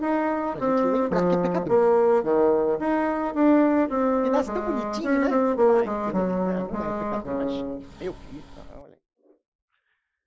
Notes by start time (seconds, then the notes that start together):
0.00 D#4
0.59 C4
1.10 F3
1.67 A#3
2.23 D#3
2.79 D#4
3.34 D4
3.89 C4
4.46 G#3
5.02 C#4
5.29 C4
5.56 A#3
5.85 G#3
6.12 F#3
6.72 G#3
7.23 C#3